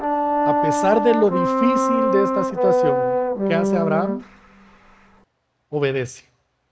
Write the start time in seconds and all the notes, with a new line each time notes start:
0.00 D4
1.28 C4
2.53 B3
3.35 G3